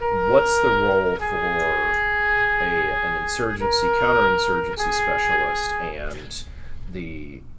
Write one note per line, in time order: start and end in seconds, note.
0.00 1.19 A#4
1.19 3.59 G#4
3.60 4.77 A#4
4.77 5.97 G#4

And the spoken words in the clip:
what's the role for a an insurgency, counterinsurgency specialist, and the